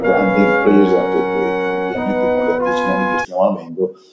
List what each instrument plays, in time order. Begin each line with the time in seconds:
0.00 tuba A#3, trombone C#4, horn B4, trumpet F5
0.33 tuba G#3
0.65 tuba F#3, horn A#4, trumpet F#5
1.94 tuba B3, trombone D#4, horn B4
2.59 trombone F4, trumpet G#5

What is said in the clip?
grande impresa, perché ovviamente con le adesioni che stiamo avendo